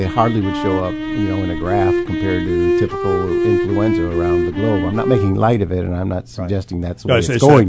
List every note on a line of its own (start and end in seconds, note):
0.00 0.41 D#4
0.42 0.83 D4
0.83 1.64 D#4
1.65 2.06 F4
2.06 2.47 D#4
2.47 2.88 F4
2.90 3.28 G4
3.28 3.68 F4
3.69 4.09 E4
4.11 4.52 F4
4.53 4.94 D4
4.94 5.35 G4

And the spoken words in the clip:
it hardly would show up, you know, in a graph compared to typical influenza around the globe. I'm not making light of it, and I'm not suggesting that's the way it's, going